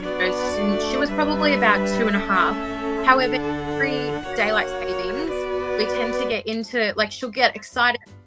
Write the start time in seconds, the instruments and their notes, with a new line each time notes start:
0.00 cello B3, viola D4, violin F#4 D5
0.53 cello A3
1.07 cello G3, violin B4 E5
2.11 cello A3, viola C#4, violin A4
3.17 cello D3, viola D4, violin F#5
4.22 cello A#3, viola F#4, violin C#5
5.27 cello B3, violin B4 D5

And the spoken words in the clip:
since she was probably about two and a half. However, every daylight savings, we tend to get into like she'll get excited